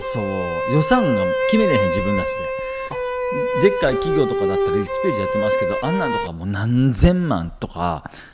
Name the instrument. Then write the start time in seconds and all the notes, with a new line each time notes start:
violin
0.00 C5
2.91 B4
3.89 G4
4.87 C5
5.83 A#4